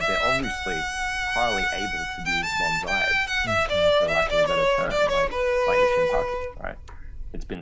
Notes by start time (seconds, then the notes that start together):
0.00 E5
0.43 F#5
2.25 G5
2.42 A5
2.87 G5
3.27 F#5
3.47 E5
3.69 D5
4.07 E5
4.29 D5
4.46 C#5
4.91 D5
5.08 C#5
5.31 B4